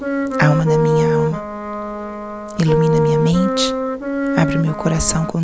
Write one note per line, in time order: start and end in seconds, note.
0.00 0.29 C#4
0.29 0.62 C4
0.65 1.30 A#3
1.30 2.63 G#3
2.65 3.32 A#3
3.32 3.98 C4
3.99 4.64 C#4
4.64 5.31 G#3